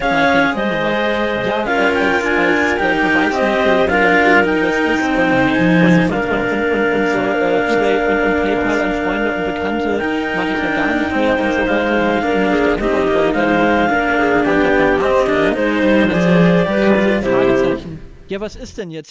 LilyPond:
<<
  \new Staff \with { instrumentName = "clarinet" } { \time 4/4 \tempo 4 = 108 f''4 dis''2 f''8 g''8 | gis''4 g''4 dis''4 f''4 | g''2 gis''4 f''4~ | f''1~ |
f''2 g''2~ | g''4 f''2 dis''4 | f''2 g''4 dis''4 | c''4 d''2 c''4 | }
  \new Staff \with { instrumentName = "clarinet" } { \time 4/4 cis''4 c''2 ais'4~ | ais'2 c''4 ais'4~ | ais'4 c''2 ais'4~ | ais'1~ |
ais'1 | c''2 ais'8 gis'8 g'4 | c''4 ais'8 gis'8 g'2 | c''2 b'4 g'4 | }
  \new Staff \with { instrumentName = "cello" } { \time 4/4 gis'2. f'4~ | f'4 g'2 f'4 | dis'2. d'4~ | d'1~ |
d'2 dis'2~ | dis'2 d'4 dis'4~ | dis'4 d'2 c'8 d'8 | dis'4 gis'4 g'8 f'8 e'4 | }
  \new Staff \with { instrumentName = "cello" } { \time 4/4 cis'4 gis2 cis'4 | d'4 dis'4 c'4 d'4 | dis'4 c'4 f4 ais4~ | ais1~ |
ais2 dis'4 d'4 | c'8 ais8 gis4 ais4 c'8 ais8 | gis4 ais4 b4 c'8 ais8 | gis8 g8 f4 g4 c4 | }
>>